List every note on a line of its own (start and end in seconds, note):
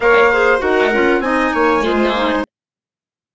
0.00 0.59 A#3
0.00 0.31 A#4
0.00 0.32 C#5
0.00 0.60 F5
0.32 0.58 G#4
0.32 0.62 C5
0.58 0.92 D#4
0.58 0.89 F#4
0.58 1.23 A#4
0.58 1.21 F#5
0.92 1.20 C#4
0.92 1.22 F4
1.20 1.50 C4
1.20 1.82 D#4
1.20 1.53 D#5
1.20 2.43 G#5
1.53 1.84 A#3
1.53 1.84 C#5
1.82 2.44 G#3
1.82 2.12 F4
1.82 2.44 C5
2.16 2.44 D#4